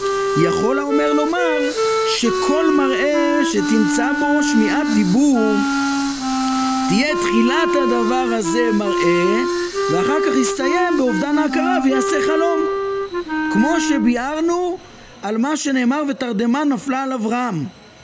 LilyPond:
\new Staff \with { instrumentName = "clarinet" } { \time 4/4 \tempo 4 = 136 g'2 a'4 b'4 | a'4 fis'2 e'4 | d'1 | cis'2 c'2 |
f'2. e'4 | f'2 g'2 | f'4 dis'8 d'8 c'4 g'4~ | g'4.~ g'16 f'16 dis'2 | }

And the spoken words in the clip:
יכול האומר לומר שכל מראה שתמצא בו שמיעת דיבור תהיה תחילת הדבר הזה מראה ואחר כך יסתיים באובדן ההכרה ויעשה חלום. כמו שביארנו על מה שנאמר ותרדמה נפלה על אברהם